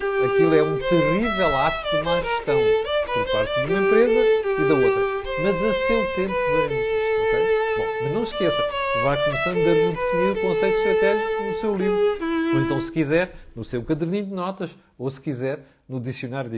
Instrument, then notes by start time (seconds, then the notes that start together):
violin
0.00 G4
0.80 C5
1.22 E5
1.83 D5
2.04 C5
2.22 A#4
2.47 A4
2.84 D5
3.07 B4
3.26 C5
3.46 D5
3.67 G4
4.05 A4
4.43 G4
5.24 C5
6.28 B4
6.68 A4
8.31 D5
8.71 C#5
9.12 D5
9.32 E5
9.53 A4
9.94 B4
10.34 A4
11.79 G#4
12.20 E4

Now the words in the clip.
aquilo é um terrível ato de má gestão por parte de uma empresa e da outra. Mas a seu tempo veremos isto, ok? Bom, mas não esqueça, vá começando a redefinir o conceito estratégico no seu livro. Ou então, se quiser, no seu caderninho de notas, ou se quiser, no dicionário de